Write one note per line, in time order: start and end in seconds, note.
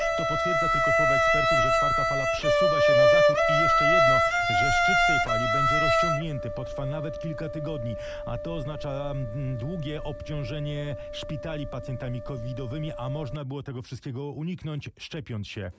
0.00 2.38 E5
2.42 3.36 D5
3.36 4.30 E5
4.30 5.26 F5
5.27 6.20 E5
6.20 13.35 D5